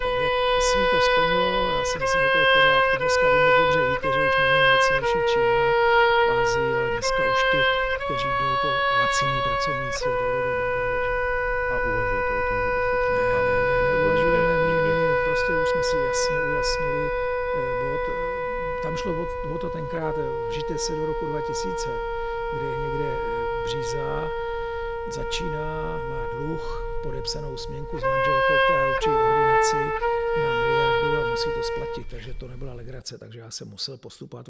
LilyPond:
\new Staff \with { instrumentName = "oboe" } { \time 4/4 \tempo 4 = 60 b'2 c''4 b'4 | c''4 ais'2 c''4 | cis''2 b'2~ | b'1~ |
b'1 | ais'1~ | ais'1 | c''4 a'4 ais'2 | }